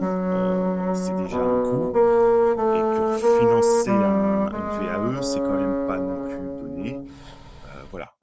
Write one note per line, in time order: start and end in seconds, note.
0.00 1.28 F#3
1.29 1.92 B2
1.92 2.56 A#3
2.56 3.19 A3
3.21 3.84 A#3
3.85 4.49 G3
4.51 5.12 G#3
5.12 7.04 C#3